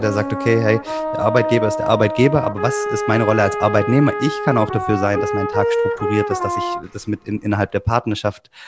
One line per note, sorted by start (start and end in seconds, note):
0.00 0.85 C#4
0.85 2.55 D#4
2.56 4.69 G#4
4.69 5.11 F#4
5.13 5.53 G#4
5.53 5.95 A#4
5.99 6.30 G#4
6.30 6.40 F#4
6.40 6.82 F4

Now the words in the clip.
der sagt, okay, hey, der Arbeitgeber ist der Arbeitgeber, aber was ist meine Rolle als Arbeitnehmer? Ich kann auch dafür sein, dass mein Tag strukturiert ist, dass ich das mit in, innerhalb der Partnerschaft